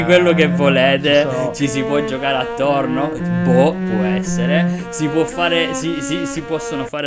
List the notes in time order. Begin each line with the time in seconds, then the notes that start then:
0.00 F3
1.07 A#3
1.61 A3
2.12 A#3
2.64 D#3
3.19 F3
3.71 F#3
4.25 F3
4.81 A#3
5.32 C4
5.84 C#4
6.38 A#3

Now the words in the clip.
eh, quello che volete. Ci, ci, si può giocare attorno. Boh, può essere. Si può fare. Si, si, si possono fare